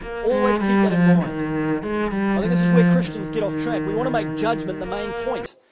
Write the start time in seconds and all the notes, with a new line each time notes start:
0.02 A#3
0.31 G#3
0.60 G3
0.90 F3
1.24 D#3
1.82 G#3
2.10 G3
2.44 F3
3.05 D#3
4.83 A#3